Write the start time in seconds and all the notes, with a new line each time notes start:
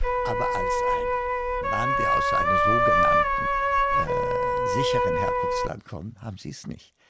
0.02 B4
1.63 C#5
2.44 D5
3.23 C#5
4.05 B4